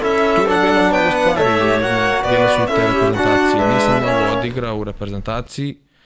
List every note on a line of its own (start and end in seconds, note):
0.00 0.47 C#4
0.00 0.45 E4
0.00 0.89 A4
0.00 0.48 E5
0.48 1.35 D4
0.48 0.91 D4
0.48 0.92 F#5
0.90 1.36 B3
0.90 1.34 B4
0.90 1.14 G5
1.14 1.36 F#5
1.35 1.80 A3
1.35 1.57 A4
1.35 2.23 C#5
1.35 1.80 E5
1.59 1.81 G4
1.80 2.24 A#3
1.80 2.69 F#4
1.80 2.23 F#5
2.23 2.68 B3
2.23 2.67 B4
2.23 2.67 D5
2.67 3.12 C#4
2.67 3.13 E4
2.67 2.91 A4
2.67 3.11 E5
2.92 3.14 G4
3.13 3.57 D4
3.13 4.02 D4
3.13 3.57 F#4
3.13 3.58 F#5
3.57 4.02 G#3
3.57 4.02 B4
3.57 4.47 E5
4.02 4.47 A#3
4.02 4.47 C#4
4.02 4.47 C#5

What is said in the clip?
tu je bilo mnogo stvari i bile su i te reprezentacije. Nisam mnogo odigrao u reprezentaciji